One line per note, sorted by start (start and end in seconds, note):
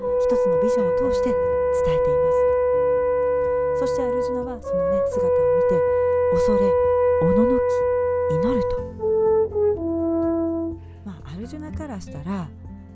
0.00 4.62 B4
4.63 5.11 C#5
5.11 8.96 B4
8.99 9.50 A4
9.51 9.76 G#4
9.76 10.78 E4